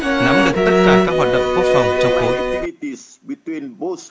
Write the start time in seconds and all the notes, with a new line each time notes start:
0.00 A#3 C#4 C#5 F#5
0.53 F#3 F#4 A#4 E5
1.05 B3 B4 D#5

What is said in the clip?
nắm được tất cả các hoạt động quốc phòng trong khối.